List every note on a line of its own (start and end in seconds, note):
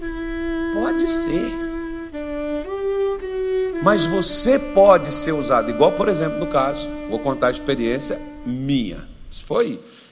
0.00 2.12 E4
2.12 2.64 D4
2.64 3.18 G4
3.20 3.73 F#4
3.73 4.26 E4
4.27 8.56 D4